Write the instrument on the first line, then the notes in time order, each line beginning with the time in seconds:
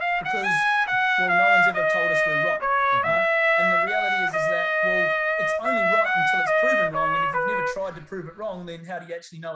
trumpet
0.00 F5
0.24 F#5
0.43 G#5
0.87 F#5
1.28 F5
1.73 D#5
2.60 C#5
3.03 E5
3.87 F#5
4.32 D#5
5.63 E5
6.05 F#5
6.46 D#5
6.93 C#5
7.33 B4